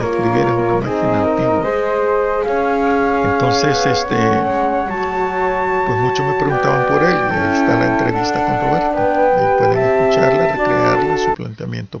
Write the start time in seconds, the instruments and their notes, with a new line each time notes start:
0.00 double bass A#3, horn F4, flute A#4 C#5
0.81 double bass C4, horn D#4, flute G#4 D#5
1.23 flute A#4
1.62 double bass G#3, horn G#4, flute C5
2.43 double bass C#4, flute C#5 F5
3.69 double bass B3
4.07 double bass A3, horn C#4, flute F#5
4.47 double bass G#3
4.87 double bass F#3, horn F#4, flute A5
6.48 double bass B3, flute D5 G5
7.29 double bass C#4, horn E4, flute A4
8.11 horn D4, double bass D4, flute F#5
8.92 double bass B3, flute B4 G5
9.36 horn G4
9.73 double bass C4, flute E5 A5
10.53 double bass D4, horn F#4, flute D5
10.95 flute A4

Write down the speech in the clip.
de escribir es una máquina antigua. Entonces, este, pues muchos me preguntaban por él y ahí está la entrevista con Roberto. Ahí pueden escucharla, recrearla, su planteamiento